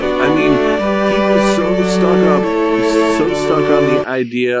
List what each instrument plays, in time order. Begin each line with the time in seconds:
0.00 cello B3, viola D4, violin F#4 D5
0.38 cello A3
0.78 cello G3, viola G4, violin B4
1.59 cello F#3, viola F#4, violin A4
2.42 cello A3, viola E4, violin C#5
3.23 cello D3, viola F#4, violin D5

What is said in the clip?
him. I mean, he was so stuck up, so stuck on the idea